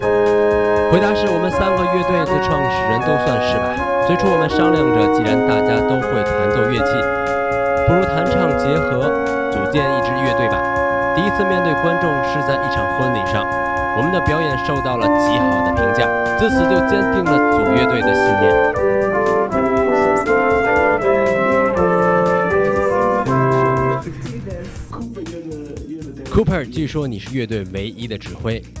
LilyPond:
<<
  \new Staff \with { instrumentName = "trumpet" } { \time 4/4 \tempo 4 = 80 gis''2. ais''4 | gis''2 fis''2~ | fis''4 f''2. | fis''4 gis''2.~ |
gis''1 | a''4 g''2 f''4 | g''4 d''4 e''4 f''4 | e''4 d''2 c''4 | }
  \new Staff \with { instrumentName = "horn" } { \time 4/4 c''2 cis''2 | dis''4 cis''8 b'8 ais'4 gis'4 | c''4 cis''2.~ | cis''1~ |
cis''1 | d''2 c''8 ais'8 a'4 | g'8 c''8 b'8 a'8 g'4 a'8 b'8 | c''2 b'4 g'4 | }
  \new Staff \with { instrumentName = "trombone" } { \time 4/4 dis'2 f'4 fis'4~ | fis'4 f'4 fis'4 dis'4 | gis'1 | cis'4 f'2.~ |
f'1~ | f'2 e'4 f'8 e'8 | d'4 g'8 f'8 e'8 d'8 c'8 d'8 | e'8 c'8 a'4 g'8 f'8 e'4 | }
  \new Staff \with { instrumentName = "tuba" } { \time 4/4 gis2 cis'4 fis4 | b4 cis'4 dis'4 c'4 | gis4 cis'2 b4 | ais4 cis'2.~ |
cis'1 | d'8 c'8 ais4 c'4 d'8 c'8 | b8 a8 g4 c'8 b8 a4 | g4 f4 g4 c4 | }
>>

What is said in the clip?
回答是我们三个乐队的创始人都算是吧。最初我们商量着，既然大家都会弹奏乐器，不如弹唱结合，组建一支乐队吧。第一次面对观众是在一场婚礼上，我们的表演受到了极好的评价，自此就坚定了组乐队的信念。Cooper，据说你是乐队唯一的指挥。